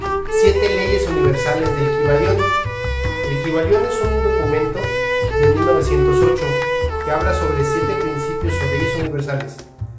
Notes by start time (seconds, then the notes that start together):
0.00 G4
0.28 A4
0.54 B4
1.08 F#4
1.33 B4
1.62 A4
2.38 D5
2.64 B4
3.73 A4
4.76 B4
5.30 A4
5.56 G4
5.86 F#4
6.37 B4
6.89 A4
8.48 B4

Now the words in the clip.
siete leyes universales del Kibalión. El Kibalión es un documento de 1908 que habla sobre siete principios o leyes universales.